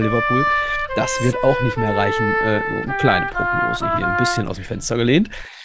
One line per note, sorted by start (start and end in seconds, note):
0.00 0.88 D5
0.88 1.32 C5
1.32 1.76 B4
1.76 2.87 A4
2.87 3.31 G4
3.33 3.78 F4
3.80 4.00 E4
4.00 4.44 F4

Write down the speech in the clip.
Liverpool. Das wird auch nicht mehr reichen. Äh, kleine Prognose hier, ein bisschen aus dem Fenster gelehnt.